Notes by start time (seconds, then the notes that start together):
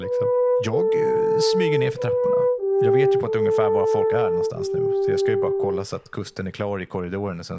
0.00 B4
0.64 A4
1.96 B4
2.58 G4
3.23 A4
4.55 G4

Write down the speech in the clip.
Liksom. Jag eh, smyger ner för trapporna. Jag vet ju på att ungefär var folk är någonstans nu. Så jag ska ju bara kolla så att kusten är klar i korridoren och sen